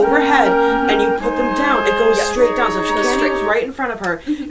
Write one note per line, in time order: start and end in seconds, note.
0.00 1.18 A#3
0.00 1.18 C#4
0.00 1.19 A#4
0.00 1.18 G5
1.18 2.36 G#3
1.18 1.77 D#4
1.18 2.34 C5
1.18 2.35 G#5
1.79 2.96 G#4
2.34 3.53 D#4
2.34 3.52 C#5
2.34 3.53 A#5
2.96 3.53 G4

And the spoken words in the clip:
overhead, Mhm. and you put them down, it goes Yes. straight down. So if Candy straight. was right in front of her, Mhm.